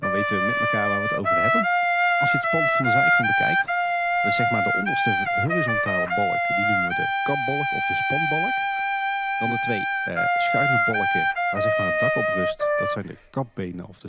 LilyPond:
\new Staff \with { instrumentName = "trumpet" } { \time 4/4 \tempo 4 = 148 d''2. e''4 | f''2 e''4 f''4 | g''4 f''2. | g''4 f''8 dis''8 d''8 dis''8 f''4~ |
f''4 g''2.~ | g''1~ | g''4 f''2 g''4 | f''8 dis''2~ dis''8 d''4 | }